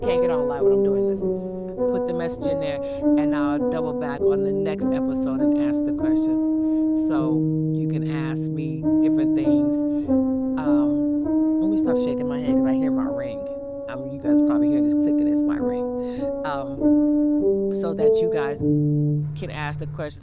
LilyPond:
\new Staff \with { instrumentName = "tuba" } { \time 4/4 \tempo 4 = 100 b4 g4 fis4 b4 | cis'4 d'4 b4 g4 | c'4 d'4 dis'2 | dis2~ dis8. dis'4 d'16~ |
d'8. c'4 d'4 dis'4 b16~ | b8. c'4 cis'2 d'16~ | d'2 b4 cis'4 | d'4 g4 a4 d4 | }